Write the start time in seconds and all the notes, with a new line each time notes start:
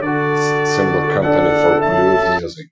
0.00 D3 F#4 A4 D5
1.21 D4 A4 D5 F#5
1.80 C#4 E5 A5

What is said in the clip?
cymbal company for blues music.